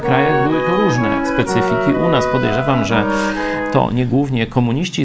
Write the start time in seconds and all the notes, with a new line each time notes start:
0.00 A#3 C#4 C#5 F#5
0.25 F#4
0.48 B3 D#5 G#5
0.75 E4
0.86 D#4
0.96 C#4 E4 C#5
1.24 B4
1.43 F#3 F#4 A#4 F#5
1.67 E5
1.91 B3 B4 D#5
2.38 G#3 B3 E5
2.66 C#4
2.88 G3 D#4 A#4 C#5
3.34 G#3 G#4 B4